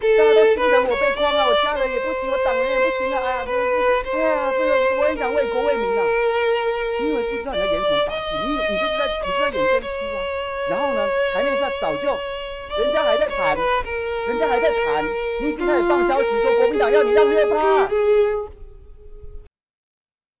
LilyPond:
\new Staff \with { instrumentName = "violin" } { \time 4/4 \tempo 4 = 104 a'4 b'8 cis''8 d''4 c''4~ | c''2 b'4 c''4~ | c''4 ais'2.~ | ais'4 d''4 dis''2 |
cis''8 c''8 cis''2.~ | cis''2 d''4 cis''8 b'8 | ais'2. f'4 | ais'4 gis'4. g'8 gis'4 | }